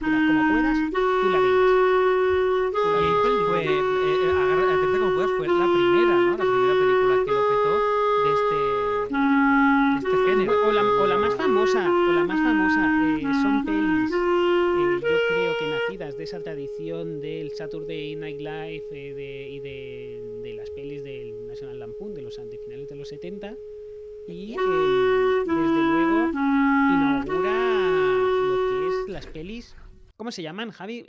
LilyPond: \new Staff \with { instrumentName = "clarinet" } { \time 4/4 \tempo 4 = 66 dis'4 fis'2 gis'4 | fis'2 f'4 fis'4 | gis'2 cis'4 fis'8 gis'8~ | gis'8 fis'8 f'8 dis'4 cis'8 dis'8 f'8~ |
f'8 ais'4 gis'2~ gis'8~ | gis'1~ | gis'2. fis'4 | e'4 cis'4 fis'2 | }